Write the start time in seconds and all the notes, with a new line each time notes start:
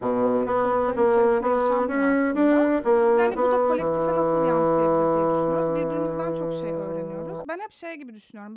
0.01 B2
0.46 B3
0.96 A#3
1.41 B3
1.87 C#4
2.35 D4
2.84 A#3
3.35 B3
3.78 E3